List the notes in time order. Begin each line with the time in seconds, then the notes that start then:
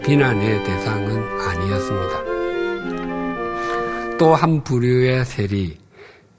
0.00 G3 D4 B4 G5
1.12 G4 D5
1.68 C4 C5 D#5
1.96 A#3
2.24 A3 F4 F5
2.51 G3 A#4
2.79 F3 C4 G#4
2.91 D#5
3.08 D5
3.35 A#3 F4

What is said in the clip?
비난의 대상은 아니었습니다. 또한 부류의 세리,